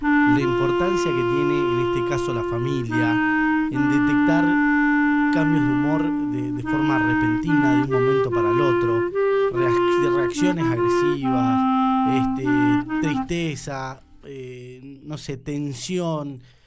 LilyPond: \new Staff \with { instrumentName = "clarinet" } { \time 4/4 \tempo 4 = 145 d'4 f'2.~ | f'2. dis'4~ | dis'4 d'2.~ | d'1 |
dis'2 d'4 g'4 | f'2 g'4 f'4~ | f'4 d'8 e'8 f'4 c'4~ | c'2 d'4 dis'8 d'16 c'16 | }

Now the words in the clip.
la importancia que tiene en este caso la familia en detectar cambios de humor de, forma repentina, de un momento para el otro, reacciones agresivas, este, tristeza, eh, no sé, tensión